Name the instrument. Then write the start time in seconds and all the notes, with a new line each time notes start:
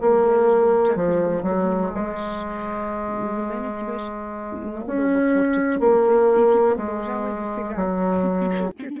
bassoon
0.00 A#3
0.95 F3
1.43 F#3
1.94 G#3
4.86 C#4
5.80 A#3
6.77 G#3
7.76 F#3